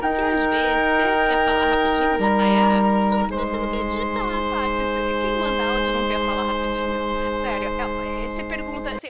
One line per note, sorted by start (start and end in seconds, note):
0.00 8.99 D#4
0.00 2.18 D#4
0.00 3.27 A#4
0.00 2.19 G5
2.18 3.27 G3
2.18 3.29 A#5
3.27 8.99 G#3
3.27 8.99 C5
3.27 8.99 G#5